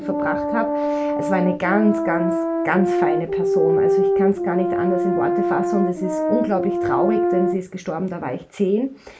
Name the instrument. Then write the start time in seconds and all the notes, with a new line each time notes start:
horn
0.00 D4
1.61 E4
2.69 F4
3.27 G4
4.35 F4
5.94 D#4
6.49 F4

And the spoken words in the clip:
verbracht habe. Es war eine ganz, ganz, ganz feine Person. Also ich kann es gar nicht anders in Worte fassen und es ist unglaublich traurig, denn sie ist gestorben, da war ich zehn.